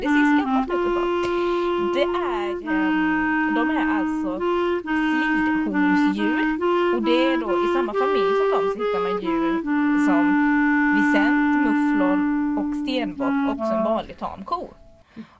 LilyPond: \new Staff \with { instrumentName = "clarinet" } { \time 4/4 \tempo 4 = 137 d'4 c'8 f'2~ f'8~ | f'2 dis'2~ | dis'2 f'4 dis'4~ | dis'4 d'4 dis'4 f'4 |
e'4 f'4 g'2 | gis'4 e'4 d'2~ | d'1~ | d'2 cis'4 a4 | }